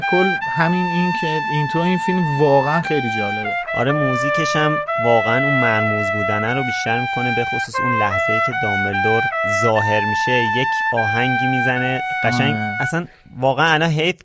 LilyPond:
\new Staff \with { instrumentName = "trumpet" } { \time 4/4 \tempo 4 = 148 g''4 a''2.~ | a''2. g''4~ | g''8 f''8 e''8 d''2~ d''8 | e''1 |
fis''4 g''2 c''4 | e''4 fis''4 g''4 e''4 | a''2. g''4~ | g''4 fis''2. | }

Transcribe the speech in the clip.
کل همین این که این تو این فیلم واقعا خیلی جالبه. آره موزیکش هم واقعا اون مرموز بودنه رو بیشتر می‌کنه به خصوص اون لحظه ای که دامبلدور ظاهر میشه یک آهنگی می‌زنه. قشنگ آره. اصلا واقعا الان حیف